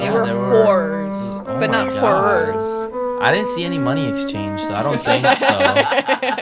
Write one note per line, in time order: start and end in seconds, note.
0.00 1.44 G3
1.45 2.17 C4
2.17 2.89 A3
2.90 3.60 B3
3.60 4.32 C#4
4.32 5.04 D#4